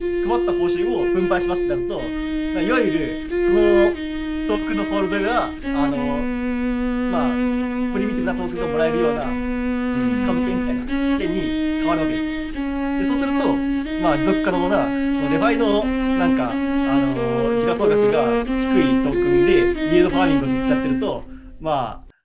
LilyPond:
\new Staff \with { instrumentName = "viola" } { \time 4/4 \tempo 4 = 91 f'2. dis'4~ | dis'4 f'4 dis'2~ | dis'8 cis'8 b2.~ | b4 ais4 b2~ |
b8 cis'8 dis'2 cis'4~ | cis'4 dis'4 cis'2 | c'4 cis'4 ais4 gis8 ais8 | c'4 f'4 dis'8 cis'8 c'4 | }